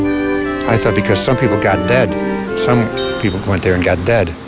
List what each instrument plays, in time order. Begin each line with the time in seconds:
0.00 cello B3, horn G4, trumpet D5, violin G5
0.43 cello C4, violin E5
0.63 trumpet C5
0.83 cello G3, violin D5
1.04 horn F4, trumpet B4
1.25 cello A3, horn E4, trumpet A4, violin C5
1.62 horn D4, violin D5
1.70 cello F#3
2.07 cello G3, trumpet G4, violin A#4
2.46 cello A3, horn C4, trumpet F4, violin A4
2.70 cello A#3
2.89 cello C4, violin G4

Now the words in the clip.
I thought because some people got dead. Some people went there and got dead